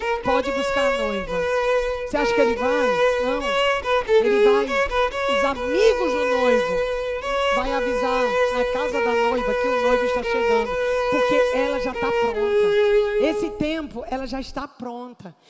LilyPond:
\new Staff \with { instrumentName = "violin" } { \time 4/4 \tempo 4 = 141 ais'8 b'8 cis''2 b'4~ | b'4 ais'4 b'2 | cis''4 b'8 a'8 gis'4 cis''8 b'8 | cis''4 b'2.~ |
b'4 cis''4 b'2~ | b'4 ais'4 b'2 | ais'4 b'2. | ais'4 gis'2. | }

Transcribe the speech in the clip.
pode buscar a noiva. Você acha que ele vai? Não. Ele vai, os amigos do noivo, vai avisar na casa da noiva que o noivo está chegando, porque ela já está pronta. Esse tempo ela já está pronta.